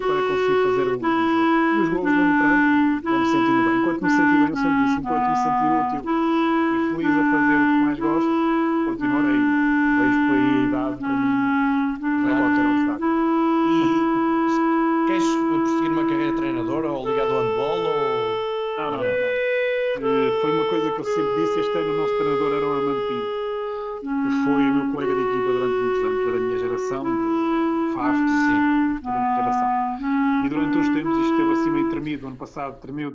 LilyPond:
\new Staff \with { instrumentName = "clarinet" } { \time 4/4 \tempo 4 = 60 fis'4 e'4 d'4 e'4 | d'8 cis'8 b4 e'4 d'4 | e'4 d'2 cis'4 | d'4 e'2.~ |
e'4 a'2 b'4 | a'4 gis'2. | cis'4 fis'2 e'4 | d'4 b4 cis'8 d'8 e'4 | }